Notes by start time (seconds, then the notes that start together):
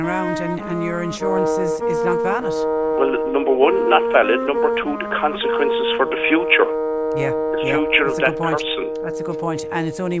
0.02 D#4
0.58 G#3
1.19 D#3
1.79 A#3
2.39 D#3
3.59 A#3
4.20 C4
4.52 A#3
4.83 G#3
5.41 A#3
6.01 D#3